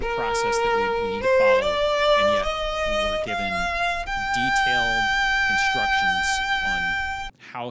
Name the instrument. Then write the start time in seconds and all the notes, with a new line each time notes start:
violin
0.01 A#4
1.21 C5
1.61 D5
2.43 D#5
3.27 F5
4.05 G5